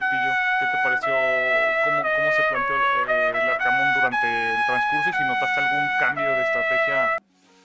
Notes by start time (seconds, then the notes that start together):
0.00 F#5
1.01 E5
2.03 D#5
2.54 C#5
3.07 D#5
3.33 E5
3.59 F#5
4.11 G#5
5.12 F#5
6.15 E5